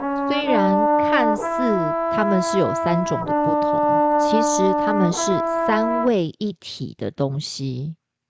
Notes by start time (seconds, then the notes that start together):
0.00 C#4
0.44 D4
1.41 E4
3.25 D4
5.16 E4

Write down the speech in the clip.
虽然看似他们是有三种的不同，其实他们是三位一体的东西。